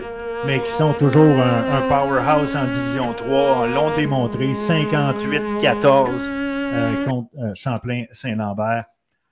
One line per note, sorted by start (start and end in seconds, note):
0.00 1.01 A#3
1.01 2.00 C4
2.00 3.01 C#4
3.04 4.02 A#3
4.02 6.06 G#3
6.07 7.09 C#4